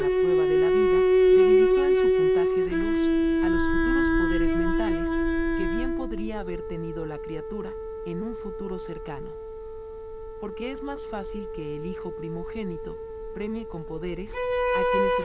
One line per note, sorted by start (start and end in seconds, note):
0.00 2.69 F#4
2.70 6.28 E4
6.28 14.33 A4
14.33 15.23 B4